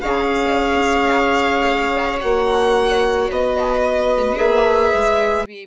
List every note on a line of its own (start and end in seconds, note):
0.00 2.22 C#4
0.00 2.18 G#4
0.00 3.29 C#5
0.00 2.18 F5
2.18 3.30 A#3
2.18 4.36 F#4
2.18 3.30 F#5
3.30 4.37 B3
3.30 5.46 B4
3.30 4.38 D#5
4.36 4.92 A#3
4.36 5.45 G#4
4.36 5.46 E5
4.93 5.46 G#3